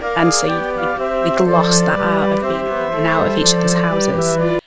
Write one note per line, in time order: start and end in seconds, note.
0.00 0.47 A#3
0.00 0.23 A#4
0.00 0.98 D5
0.00 0.47 F5
0.23 0.47 G#4
0.47 0.96 B3
0.47 1.45 G4
0.47 0.71 G5
0.76 0.98 F5
0.97 1.45 C4
0.97 1.96 C5
0.97 1.46 E5
1.45 1.94 F3
1.45 1.94 A4
1.45 2.41 D5
1.94 2.41 G3
1.94 2.93 G4
1.94 2.42 B4
2.41 2.65 C4
2.41 3.89 C5
2.41 3.39 E5
2.68 2.92 B3
2.93 3.17 A3
2.93 3.89 A4
3.17 3.42 G3
3.40 3.90 F3
3.40 4.13 D5
3.89 4.13 G3
3.89 4.38 G4
3.89 4.59 B4
4.13 4.59 E3
4.13 4.38 E5
4.38 4.59 F4
4.38 4.59 D5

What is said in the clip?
And so we, we'd lost that art of being in and out of each other's houses,